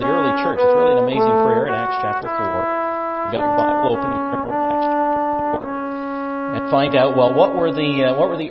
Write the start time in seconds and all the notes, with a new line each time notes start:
0.01 C#4
0.55 B3
1.14 A3
1.67 F#4
2.24 E4
3.36 D4
3.92 C#4
4.49 D4
5.61 C#4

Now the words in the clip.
the early church. It's really an amazing prayer in Acts chapter 4. You've got your Bible open, you turn over to Acts chapter 4 and find out, well, what were the, uh, what were the